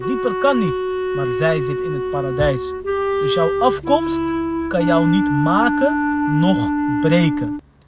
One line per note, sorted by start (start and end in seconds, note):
0.00 2.84 F#4
2.84 3.79 G4
3.83 4.74 E4
4.74 7.59 D4